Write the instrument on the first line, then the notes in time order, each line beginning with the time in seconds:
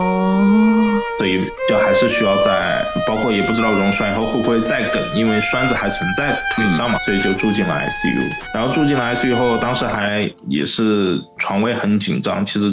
violin
0.00 A#4
1.57 C5
2.09 D5
2.62 D#5
3.15 F5
4.21 D#5
5.26 F5
5.80 G5
6.84 F#5
7.37 G#5
8.42 F#5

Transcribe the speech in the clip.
哦，所以就还是需要在，包括也不知道溶栓以后会不会再梗，因为栓子还存在腿上嘛，所以就住进了 ICU。然后住进了 ICU 后，当时还也是床位很紧张，其实。